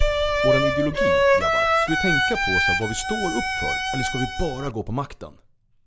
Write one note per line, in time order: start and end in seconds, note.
0.00 0.92 D5
0.95 1.40 C#5
1.40 1.87 E5
1.87 2.34 F#5
2.34 2.81 G5
2.81 4.69 F#5